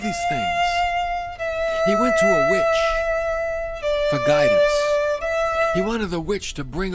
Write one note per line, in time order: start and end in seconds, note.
0.00 1.38 F5
1.38 3.82 E5
3.82 5.20 D5
5.20 5.90 E5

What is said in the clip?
these things. He went to a witch for guidance. He wanted the witch to bring